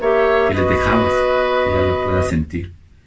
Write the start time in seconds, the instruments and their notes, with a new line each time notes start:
0.00 bassoon A#3, clarinet G4, oboe C#5, flute E5
0.52 bassoon B3, clarinet F#4, oboe B4, flute D#5